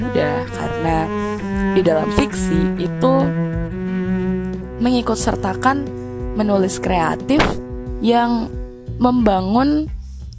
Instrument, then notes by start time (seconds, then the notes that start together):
cello
0.00 B3
0.47 A#3
0.92 G#3
1.41 G3
1.83 G#3
2.31 F#3
2.77 E3
3.70 F#3
4.62 B2